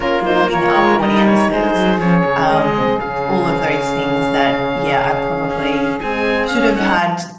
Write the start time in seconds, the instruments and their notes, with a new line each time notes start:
0.00 cello A#3, horn C#4, saxophone F4, oboe A#4
0.25 horn D#4, oboe C5
0.49 horn F4, saxophone A#4, oboe C#5
0.75 cello G#3
0.99 cello G3, horn D#4, oboe D#5
1.26 oboe C#5
1.50 cello G#3, saxophone G#4, oboe C5
1.74 cello F#3
1.98 cello F3, horn C#4, oboe C#5
2.24 cello C#3
2.49 cello G#3, oboe D#5
2.75 horn C4
2.99 cello C#3, horn C#4, oboe F5
5.50 cello C#4
6.00 horn G#3, cello C4, oboe G#5
6.47 horn C#4, cello C#4, oboe F5
6.75 horn D#4, oboe F#5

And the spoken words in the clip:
warming up audiences um, all of those things that, yeah, I probably should have had